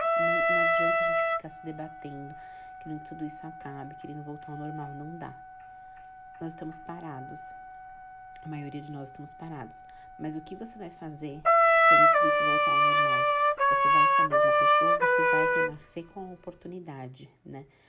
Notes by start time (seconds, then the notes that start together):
0.00 E5
1.42 F#5
11.44 E5
12.13 D5
13.58 C#5
14.31 D5
15.00 B4